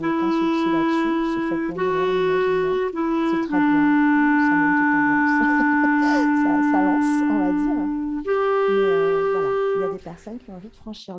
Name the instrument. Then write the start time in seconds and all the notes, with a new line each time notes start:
clarinet
0.00 E4
1.75 F#4
2.92 E4
3.48 D4
8.24 G4